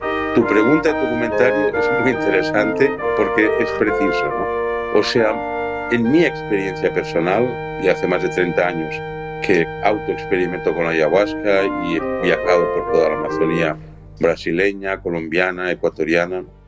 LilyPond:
<<
  \new Staff \with { instrumentName = "trumpet" } { \time 4/4 \tempo 4 = 140 dis''4 f''4 g''4 gis''4 | f''4 g''4 f''8 dis''8 d''4 | dis''4 f''4 d''2 | f''2 g''2~ |
g''1~ | g''1~ | g''2. f''4 | dis''2 d''4 c''4 | }
  \new Staff \with { instrumentName = "horn" } { \time 4/4 ais'2. c''4 | ais'2 a'4 ais'4~ | ais'4 c''4 ais'2~ | ais'1~ |
ais'1~ | ais'1~ | ais'1 | c''2 ais'2 | }
  \new Staff \with { instrumentName = "trombone" } { \time 4/4 g'4 f'4 dis'2 | d'4 dis'2 f'4 | g'4 f'2. | d'2 dis'2~ |
dis'1~ | dis'1~ | dis'2. f'4 | g'4 f'2 g'4 | }
  \new Staff \with { instrumentName = "tuba" } { \time 4/4 dis'4 d'4 dis'4 gis4 | ais4 dis4 c'4 ais4 | a8 g8 a4 ais2~ | ais2 dis2~ |
dis1~ | dis1~ | dis2 dis'4 d'4 | c'8 ais8 a4 ais4 dis4 | }
>>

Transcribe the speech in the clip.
Tu pregunta y tu comentario es muy interesante porque es preciso, ¿no? O sea, en mi experiencia personal, y hace más de 30 años que autoexperimento con ayahuasca y he viajado por toda la Amazonía brasileña, colombiana, ecuatoriana,